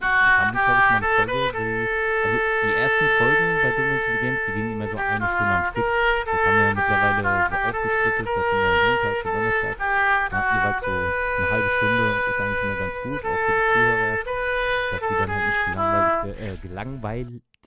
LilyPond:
\new Staff \with { instrumentName = "oboe" } { \time 4/4 \tempo 4 = 118 fis'4 g'4 a'8 b'8 a'4~ | a'1~ | a'4.~ a'16 g'8 f'4 ais'8.~ | ais'16 a'4 g'4 f'8 g'8 a'8.~ |
a'16 ais'2 a'4 g'8.~ | g'16 fis'4 b'2~ b'8.~ | b'2 a'2 | b'4. a'8 gis'4 e'4 | }